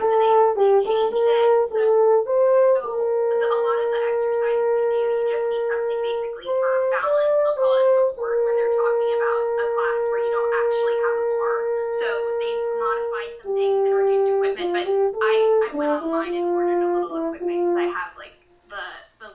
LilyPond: \new Staff \with { instrumentName = "horn" } { \time 4/4 \tempo 4 = 107 a'4 g'8 a'8 ais'4 a'4 | c''4 ais'2.~ | ais'2.~ ais'8 c''8~ | c''8 d''4 c''4 ais'4.~ |
ais'1~ | ais'1 | g'2 f'8 g'8 a'4 | d'8 e'8 f'4. e'8 f'4 | }